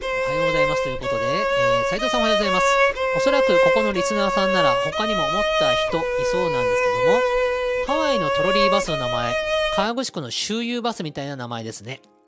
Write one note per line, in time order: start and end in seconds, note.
0.01 0.99 C5
1.02 1.99 C#5
1.99 2.43 D#5
2.43 2.92 C#5
2.95 3.93 C5
3.94 4.92 C#5
4.92 5.89 D#5
5.89 7.86 B4
7.86 8.85 C#5
8.87 9.85 D#5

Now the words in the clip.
おはようございますということで、えー、斉藤さんおはようございます。おそらくここのリスナーさんなら他にも思った人いそうなんですけども、ハワイのトロリーバスの名前、川口湖の周遊バスみたいな名前ですね。